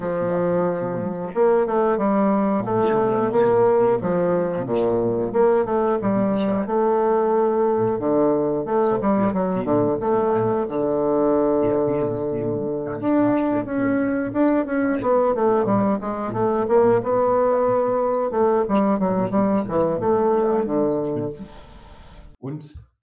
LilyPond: \new Staff \with { instrumentName = "bassoon" } { \time 4/4 \tempo 4 = 90 f2 ais8 a8 g4 | a4 ais4 f4 ais,4 | ais8 a8 g4 a2 | d4 a8 g8 fis8 d8 a4 |
d2.~ d8 d'8~ | d'8 cis'4 d'8 cis'8 b8 a8 g8 | gis8 a8 ais8 b2 a8 | g8 fis8 g8 e8 a4 d4 | }